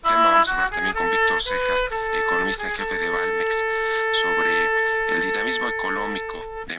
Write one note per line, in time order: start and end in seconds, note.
0.03 0.46 E4
0.46 0.69 F#4
0.71 0.94 G#4
0.94 1.41 A4
1.45 1.90 B4
1.90 2.58 A4
2.58 2.78 G#4
2.78 6.65 A4